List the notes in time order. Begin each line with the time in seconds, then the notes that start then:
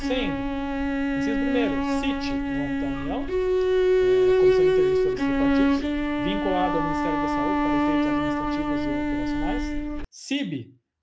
0.00 C#4
3.28 F#4
5.18 C#4
5.82 D4